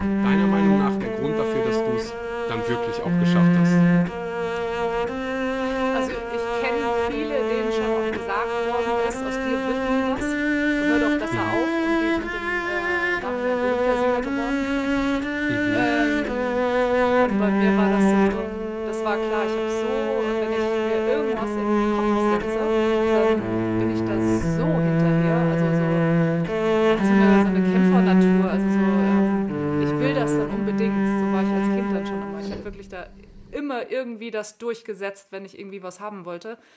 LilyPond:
\new Staff \with { instrumentName = "cello" } { \time 4/4 \tempo 4 = 59 g4 a4 ais4 f4 | ais4 c'4 ais4 a4 | ais4 c'4 d'4 e'4 | f'4 b4 cis'4 d'4 |
b4 g4 a2~ | a4 gis4 a4 a,4 | e2 a8 g8 fis4 | g4 d4 g2 | }